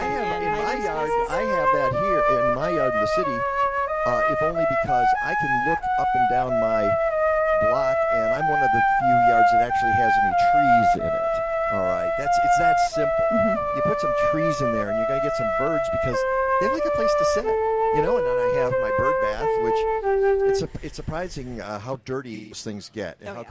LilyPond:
\new Staff \with { instrumentName = "flute" } { \time 4/4 \tempo 4 = 93 gis'4. ais'8 c''4 d''4 | dis''4 cis''4 dis''4 e''8 fis''8 | gis''4 fis''4 e''4 dis''4 | e''4 g''4 f''4 g''4 |
f''4 e''2 f''4 | e''4 d''2 e''4~ | e''4 c''4 d''4 a'4 | b'4 c''4 a'4 g'4 | }